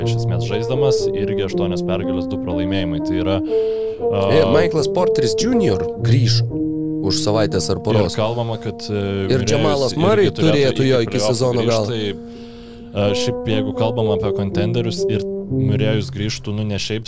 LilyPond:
\new Staff \with { instrumentName = "tuba" } { \time 4/4 \tempo 4 = 120 ais,4 ais8 a8 g4 f4 | c'4 d'4 dis'4 a4 | ais4 a8 g8 a4 ais4 | ais,4 dis2 ais4~ |
ais1~ | ais1~ | ais2 b4 c'8 b8 | a8 g8 f4 g4 c4 | }